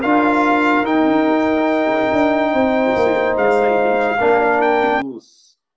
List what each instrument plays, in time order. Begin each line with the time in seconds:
0.00 tuba D4, trombone F4, horn A#4, trumpet F5
0.82 tuba D#4, trombone D#4, trumpet G5
2.12 tuba D4
2.51 tuba C4, horn C5
2.95 tuba A#3
3.36 tuba G#3, trumpet F5
4.17 tuba A#3, trombone D4, horn A#4
4.61 trumpet G5